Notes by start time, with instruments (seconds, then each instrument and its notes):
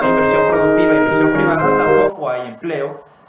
0.00 tuba C4, trombone D#4, horn G#4, trumpet C5
0.28 tuba C#4
0.52 tuba D#4, trumpet A#4
1.07 tuba D#3, horn G4
1.31 trombone C#4, horn F4
1.57 tuba G#3, trombone C4, horn D#4, trumpet C5
1.84 tuba G3, trombone A#3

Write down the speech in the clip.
hay inversión productiva, inversión privada, tampoco hay empleo.